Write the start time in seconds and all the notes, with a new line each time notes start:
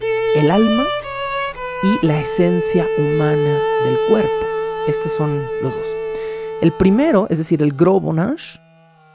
0.00 A4
0.50 D5
1.03 C#5
1.55 B4
2.04 A4